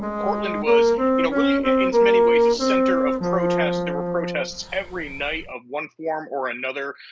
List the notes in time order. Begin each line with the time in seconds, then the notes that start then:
0.00 G#3
0.65 A#3
0.96 C4
1.29 C#4
1.62 C4
1.91 A#3
2.58 C4
3.19 F3